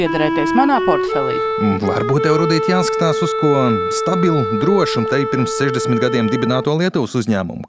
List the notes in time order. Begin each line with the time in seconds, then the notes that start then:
0.03 E4
0.72 F#4
1.07 A4
1.81 G#4
2.15 A4